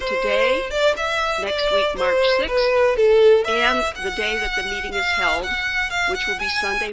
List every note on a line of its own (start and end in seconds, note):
0.00 0.70 C5
0.70 0.95 D5
0.97 1.46 E5
1.46 1.96 D5
1.96 2.45 C5
2.47 2.96 B4
2.96 3.44 A4
3.44 3.93 E5
3.95 4.91 F#5
4.91 5.41 F5
5.43 5.90 F#5
5.90 6.14 F5
6.14 6.39 F#5
6.39 6.88 G#5